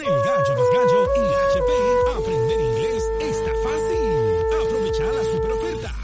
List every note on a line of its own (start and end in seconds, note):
0.03 0.56 C#5
0.56 1.06 B4
1.06 1.59 C#5
1.59 2.13 B4
2.14 5.89 A4